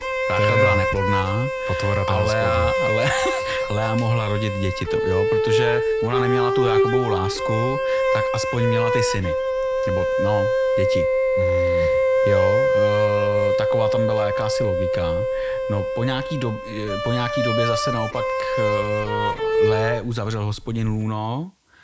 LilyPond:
\new Staff \with { instrumentName = "violin" } { \time 4/4 \tempo 4 = 96 c''4. b'8 c''2~ | c''2.~ c''8. a'16~ | a'4.~ a'16 g'2 c''16~ | c''4.~ c''16 b'4 c''4~ c''16~ |
c''1~ | c''1~ | c''2. d''4~ | d''4 c''4. ais'8 a'4 | }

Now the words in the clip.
Ráchel byla neplodná, potvora ale Lea, ale Lea mohla rodit děti, to, jo, protože ona neměla tu Jakobovu lásku, tak aspoň měla ty syny. Nebo, no, děti. Hmm. Jo, e, taková tam byla jakási logika. No po nějaký, dob, e, po nějaký době zase naopak e, Lé uzavřel hospodin Lůno